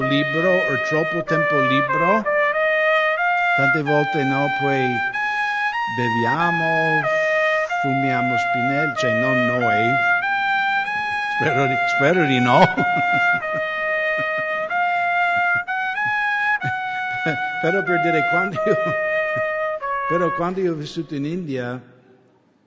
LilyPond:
\new Staff \with { instrumentName = "trumpet" } { \time 4/4 \tempo 4 = 94 dis''2 d''4 c''8 d''8 | dis''4 f''4 g''2 | gis''4 ais''4 gis''4 dis''4 | f''2 dis''4 f''4 |
g''4 gis''4 f''4 fis''4 | f''4 dis''2 f''4~ | f''8 fis''8 gis''4 fis''2 | f''4 dis''2 cis''4 | }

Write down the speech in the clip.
libero o troppo tempo libero, tante volte no, poi beviamo, fumiamo spinelli, cioè non noi, spero di, spero di no. però per dire quando io, però quando io ho vissuto in India,